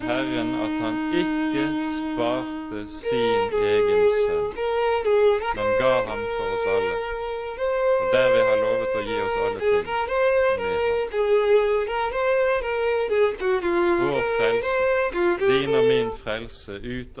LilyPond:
\new Staff \with { instrumentName = "violin" } { \time 4/4 \tempo 4 = 119 dis'1~ | dis'2 ais'4 gis'4~ | gis'4 ais'4 gis'8. ais'16 c''4 | ais'2. c''4~ |
c''2 ais'4 gis'8 ais'8 | c''4 ais'4 gis'4. ais'8 | c''4 ais'4 gis'8 fis'8 f'4 | ais'4 c''4 f'8 g'8 a'4 | }